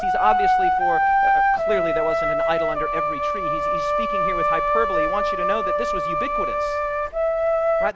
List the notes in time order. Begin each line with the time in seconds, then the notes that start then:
0.00 F#5
0.79 G5
1.57 E5
2.75 D5
7.12 E5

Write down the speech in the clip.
He's obviously for, uh, clearly, there wasn't an idol under every tree. He's, he's speaking here with hyperbole. He wants you to know that this was ubiquitous. Right?